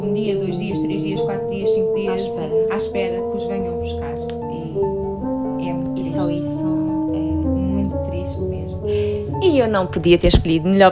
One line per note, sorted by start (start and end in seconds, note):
0.00 0.23 G#3
0.25 0.46 G3
0.46 0.69 F3
0.69 1.14 D#3
1.15 1.60 A#3
1.61 2.03 A3
2.03 2.48 A#3
2.48 2.92 A3
2.92 4.72 A#3
4.73 5.18 G3
5.20 6.11 C4
6.11 6.55 D4
6.55 7.43 D#4
7.43 7.88 C4
7.90 8.35 C#4
8.37 8.81 F#3
8.81 9.26 G#3
9.28 9.73 C#3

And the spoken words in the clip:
um dia, dois dias, três dias, quatro dias, cinco dias, espera. à espera que os venham buscar. E é muito E triste. só isso E eu não podia ter escolhido melhor